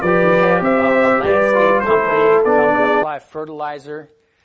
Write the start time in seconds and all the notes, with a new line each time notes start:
0.00 F3 G4 B4 D5
0.60 C4 C5 E5
1.23 G3 B4 D5
1.53 F4
1.79 A4 C5
1.86 A3 E4
2.44 B3 D4 D5
2.75 G#4